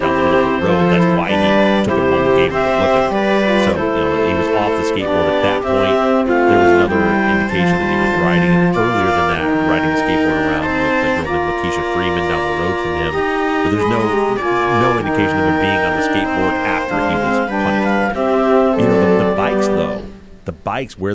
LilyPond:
<<
  \new Staff \with { instrumentName = "clarinet" } { \time 4/4 \tempo 4 = 96 c''2 d''4 c''4 | e''4 d''4 c''2 | d''4 e''4 f''4 g''4 | a''2 f''4 g''4~ |
g''4 a''4 ais''2~ | ais''2 b''8 ais''8 gis''4 | g''2. f''4 | g''8 f''8 e''4 d''2 | }
  \new Staff \with { instrumentName = "viola" } { \time 4/4 g'4 a'4 b'4 g'4 | c''4 b'4 a'2 | g'2 f'4 c''4~ | c''2 d''4 ais'4~ |
ais'4 c''4 d''2~ | d''4 dis''2 d''4 | ais'2 c''2 | b'4 g'4 a'4 g'4 | }
  \new Staff \with { instrumentName = "saxophone" } { \time 4/4 e'4 f'8 e'8 d'4 e'4 | g'4. f'8 e'2 | d'4 c'2 e'4 | f'2. dis'4~ |
dis'2 f'2~ | f'4 g'4 gis'8 g'8 f'4 | dis'2. d'8 c'8 | d'4 c'2 b4 | }
  \new Staff \with { instrumentName = "cello" } { \time 4/4 c'4 f4 g4 c4 | c'4 g4 a2 | b4 c'4 a4 g4 | f8 g8 f4 ais4 dis4 |
dis'8 d'8 c'4 ais2~ | ais4 dis'4 gis4 ais4 | dis4 dis'8 d'8 c'8 ais8 gis4 | g4 c'4 fis4 g4 | }
>>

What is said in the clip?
down the middle of the road. That's why he took him home and gave him the whipping. So, you know, he was off the skateboard at that point. There was another indication that he was riding, and earlier than that, riding a skateboard around with a girl named Lakeisha Freeman down the road from him. But there's no no indication of him being on the skateboard after he was punished for it. But, you know, the the bikes though, the bikes where